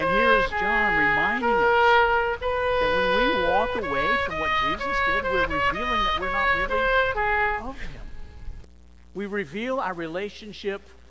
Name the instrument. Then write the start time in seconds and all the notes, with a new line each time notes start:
oboe
0.00 C5
0.51 G#4
1.41 A#4
2.41 B4
3.82 C#5
4.29 D#5
4.79 C#5
5.23 C5
5.49 C#5
5.73 D#5
6.21 C#5
6.69 C5
7.15 G#4